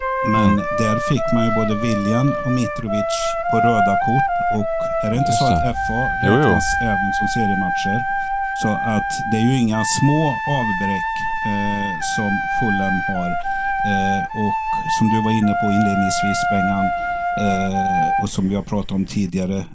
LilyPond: \new Staff \with { instrumentName = "flute" } { \time 4/4 \tempo 4 = 105 c''4 d''4 e''4 d''4~ | d''4 e''4 f''4 g''8 f''8 | e''4 f''4 g''2~ | g''1~ |
g''4 a''2.~ | a''4 g''2 f''8 g''8~ | g''4 a''2 f''4~ | f''2. g''4 | }